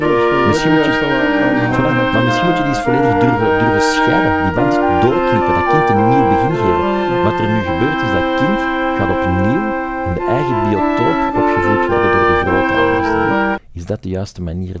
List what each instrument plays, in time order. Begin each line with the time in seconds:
0.00 bassoon A#3, clarinet F4, oboe A#4, flute D5
0.54 bassoon D#4, clarinet D#4, flute G5
1.17 bassoon D4
1.70 bassoon C4, oboe C5
2.25 bassoon G#3, flute F5
2.84 bassoon A#3, clarinet D4, oboe A#4
3.38 bassoon D#3, clarinet D#4, flute G5
3.95 bassoon D#4
4.54 bassoon D4, clarinet F4, flute F5
4.80 flute G5
5.07 bassoon C4, oboe C5, flute A5
5.39 oboe D5
5.65 bassoon A#3, flute G5
5.91 clarinet E4, oboe C5
6.46 bassoon A3, clarinet F4, flute A5
6.79 bassoon G3
7.07 bassoon F3
7.64 bassoon C4, clarinet E4, flute G5
10.16 clarinet F4, bassoon F4, flute A5
10.49 bassoon E4
10.74 bassoon D4, clarinet E4, oboe E5
11.03 bassoon C#4
11.31 bassoon D4, clarinet F4, oboe A4
11.60 bassoon C4
11.88 bassoon A#3, oboe D5, flute G5
12.44 bassoon C4, clarinet E4, oboe C5
12.74 bassoon A#3
13.02 bassoon A3, oboe A#4
13.28 bassoon G3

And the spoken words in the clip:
Ja, dat is wat misschien moet je, al aanhalen, Maar misschien moet je die eens volledig durven, durven scheiden, die band mhm. doorknippen, dat kind een nieuw begin geven. Wat er nu gebeurt, is dat kind gaat opnieuw in de eigen biotoop opgevoed worden door de grootouders. Dan. Is dat de juiste manier?